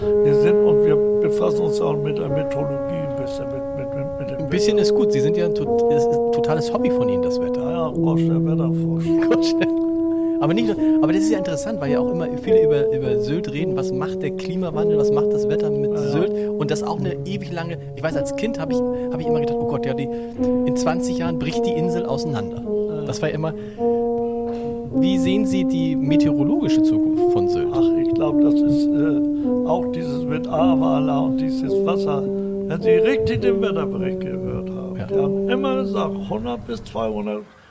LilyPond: \new Staff \with { instrumentName = "tuba" } { \time 4/4 \tempo 4 = 53 gis2 cis'2 | gis4 ais4 b4 e4 | e'4. dis'8 cis'8 b8 a8 gis8 | fis4 gis2 cis4 |
cis'8 b8 ais4 b4 ais4 | gis4 ais4 c'4 d'8 dis'8 | f'8 e'8 d'4 b4 c'4 | g4 a8 g8 fis4 g4 | }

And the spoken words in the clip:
wir sind und wir befassen uns auch mit der Meteorologie ein bisschen, mit, mit, mit, mit dem Ein bisschen Wetter. ist gut. Sie sind ja ein, tot, ein totales Hobby von Ihnen, das Wetter. Ja, ja, Gosch, der Wetterforscher. Aber nicht nur, aber das ist ja interessant, weil ja auch immer viele über, über Sylt reden, was macht der Klimawandel, was macht das Wetter mit Sylt und das auch eine ewig lange, ich weiß, als Kind habe ich, habe ich immer gedacht, oh Gott, ja, die, in 20 Jahren bricht die Insel auseinander. Das war ja immer, wie sehen Sie die meteorologische Zukunft von Sylt? Ach, ich glaube, das ist äh, auch dieses mit Ahrweiler und dieses Wasser. Wenn Sie richtig den Wetterbericht gehört haben, Ja. die haben immer gesagt, 100 bis 200